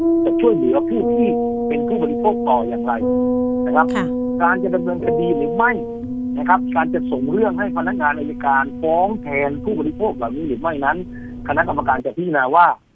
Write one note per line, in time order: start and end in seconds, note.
0.00 1.00 E4
1.00 3.00 A#3
3.00 5.00 B3
5.03 6.00 A#3
6.00 12.00 B3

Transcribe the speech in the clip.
จะช่วยเหลือผู้ที่เป็นผู้บริโภคต่ออย่างไรนะครับค่ะการจะดำเนินคดีหรือไม่นะครับ การจะส่งเรื่องให้พนักงานอายการฟ้องแทนผู้บริโภคเหล่านี้หรือไม่นั้นคณะกรรมการจะพิจารณาว่า